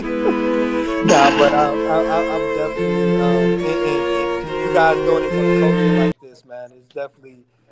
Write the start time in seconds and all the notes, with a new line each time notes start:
0.00 G#3 B3 E4 B4
0.83 A3 C#5
1.04 C5
2.75 F3 F4 A4
3.57 A#3 A#4 C#5
4.43 D#3 F#4 C5
5.30 F3 F4 A4
5.73 D#4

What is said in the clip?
nah, but uh, I, I, I'm definitely um, and, and and you guys doing it for the culture like this, man, is definitely